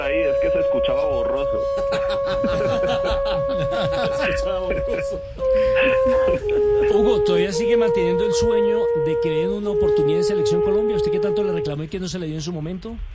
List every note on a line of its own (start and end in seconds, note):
0.00 5.36 C#5
5.38 6.41 C5
6.41 7.48 G#4
7.51 9.62 A#4
9.62 11.76 G#4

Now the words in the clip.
ahí, es que se escuchaba borroso. se escuchaba borroso. Hugo, ¿todavía sigue manteniendo el sueño de que den una oportunidad en Selección Colombia? ¿Usted qué tanto le reclamó y que no se le dio en su momento?